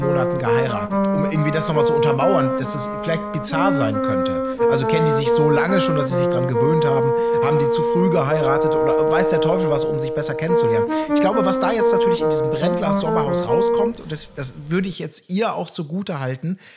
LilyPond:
\new Staff \with { instrumentName = "bassoon" } { \time 4/4 \tempo 4 = 138 f4 ais8 gis8 g4 gis4 | ais4 c'4 gis2 | cis'4 c'4. ais8 a4 | ais4 c'4 f4 ais4~ |
ais2. dis4~ | dis1 | ais4 dis'8 d'8 c'4 ais4 | dis4 f8 g8 a8 f8 ais4 | }